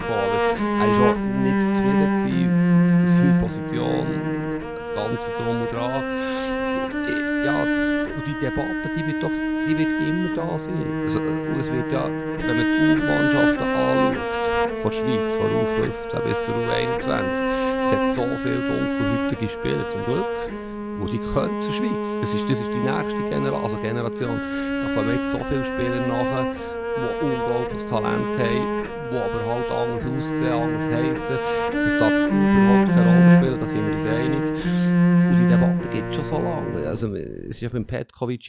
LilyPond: \new Staff \with { instrumentName = "cello" } { \time 4/4 \tempo 4 = 52 ais8 gis8 g4 f4 dis4 | ais4 c'4 d'4 dis'4~ | dis'4 dis4.~ dis16 dis'8 d'8 c'16~ | c'16 ais8 a4 ais4 c'4 cis'16~ |
cis'8. ais4 gis2~ gis16~ | gis4 cis'4 c'4 ais4 | gis4 ais4 dis4 ais8 d'8 | g8 f8 dis4 f4 ais,4 | }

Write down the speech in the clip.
gekommen, aber er war auch nicht zufrieden gewesen, seine Position, das Ganze drum und dran. Ja, und die Debatte, die wird doch die wird immer da sein. Es wird ja, wenn man die U-Mannschaften anschaut, von der Schweiz, von U15 bis zur U21, es hat so viele dunkelhütige Spieler, zum Glück wo die gehören zur Schweiz. Das ist, das ist die nächste Genera also Generation. Da kommen jetzt so viele Spieler nachher, die unglaubliches Talent haben, die aber halt anders aussehen, anders heissen. Das darf überhaupt keine Rolle spielen, da sind wir uns einig. Und die Debatte gibt schon so lange. Also, es ist ja beim Petkovic